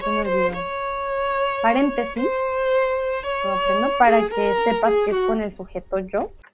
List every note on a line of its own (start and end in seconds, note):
0.00 0.25 C#5
0.25 0.52 C5
0.53 2.15 C#5
2.17 3.23 C5
3.23 4.04 C#5
4.05 4.30 G#4
4.30 4.84 A#4
4.84 5.11 G#4
5.11 5.38 F#4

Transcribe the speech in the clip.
se me olvidó. Paréntesis, lo aprendo para que sepas que es con el sujeto yo,